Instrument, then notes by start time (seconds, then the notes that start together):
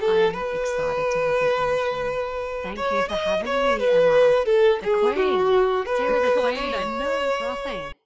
violin
0.00 A4
0.33 B4
2.76 C#5
3.08 D#5
3.45 C#5
3.79 B4
4.45 A4
4.83 G#4
5.16 F#4
5.86 B4
6.55 C#5